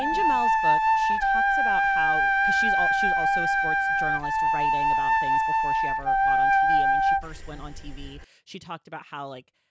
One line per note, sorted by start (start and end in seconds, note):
0.00 1.20 A5
1.20 4.20 G5
4.21 6.01 A5
6.04 7.24 G5